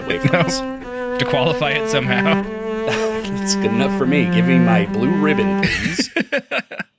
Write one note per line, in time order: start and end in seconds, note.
0.00 0.81 C4
0.83 1.62 B3
1.62 2.03 A3
2.03 2.44 G3
2.44 3.22 A3
3.22 4.03 G3
4.04 4.85 F3
4.86 5.67 G3